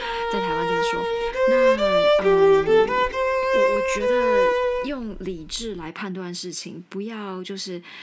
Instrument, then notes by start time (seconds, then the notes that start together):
violin
0.00 A#4
1.34 C5
1.77 D5
2.23 G4
2.66 A4
2.87 B4
3.12 C5
4.00 B4